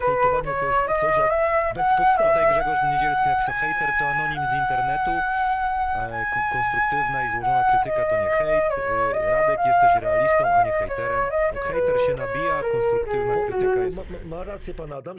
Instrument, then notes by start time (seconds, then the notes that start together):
flute
0.00 B4
0.45 C#5
0.87 D#5
1.29 E5
1.76 F#5
2.17 E5
2.60 F#5
3.46 G#5
4.34 F#5
6.11 G#5
7.41 F#5
7.84 D#5
8.70 C#5
9.12 D#5
9.56 F5
10.02 D#5
10.43 F5
10.64 D#5
10.88 C#5
11.30 D#5
11.54 C#5
11.72 B4
12.19 C#5
12.61 A#4
13.06 G#4
13.49 F#4